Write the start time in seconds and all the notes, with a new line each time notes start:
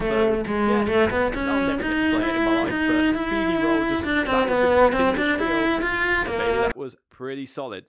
0.00 A3
0.46 G#3
0.87 A3
1.10 B3
1.34 C#4
1.82 D#4
2.21 E4
2.70 D#4
3.14 E4
4.04 D4
4.26 C4
4.48 B3
4.92 C4
5.16 D4
5.38 E4
5.81 F4
6.26 A#3